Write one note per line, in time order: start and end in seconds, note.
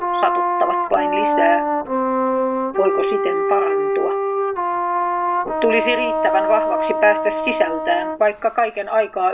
0.00 0.91 F4
0.94 1.85 D4
1.85 2.74 C4
2.74 4.55 G4
4.55 5.46 F4
5.48 8.20 D#4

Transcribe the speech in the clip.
satuttavat vain lisää. Voiko siten parantua? Tulisi riittävän vahvaksi päästä sisältään, vaikka kaiken aikaa